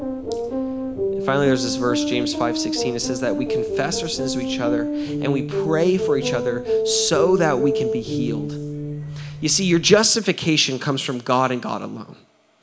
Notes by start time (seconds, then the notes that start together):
0.00 C4
0.26 A#3
0.50 C4
0.96 G3
1.43 C4
1.86 D4
2.33 D#4
2.75 A#3
3.03 C4
3.24 D4
3.46 A3
3.68 G3
3.92 A#3
4.17 C4
4.61 D4
5.05 D3
5.51 G3
5.97 A3
6.21 B3
6.65 A3
7.13 G3
7.57 A3
8.07 D3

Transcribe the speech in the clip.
And finally, there's this verse, James 5 16. It says that we confess our sins to each other and we pray for each other so that we can be healed. You see, your justification comes from God and God alone.